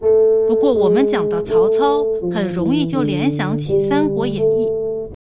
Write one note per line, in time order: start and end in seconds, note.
0.01 0.74 A3
0.74 1.47 G#3
1.48 2.21 A3
2.22 2.57 F3
2.57 2.92 E3
2.92 3.65 D3
3.68 4.37 G3
4.37 5.10 A3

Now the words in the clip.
不过，我们讲到曹操，很容易就联想起《三国演义》，